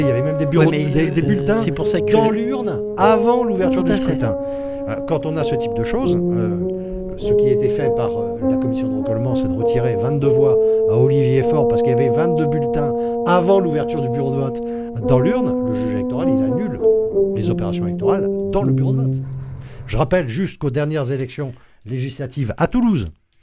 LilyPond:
\new Staff \with { instrumentName = "tuba" } { \time 4/4 \tempo 4 = 100 cis'4 fis4 cis4 gis4~ | gis4 ais4 c'4 cis'4~ | cis'4 ais4 f4 fis4 | gis4 ais4 c'4 cis'8 c'8 |
ais4 a2 ais4~ | ais1~ | ais4 b2 c'8 b8 | a8 g8 f4 g4 c4 | }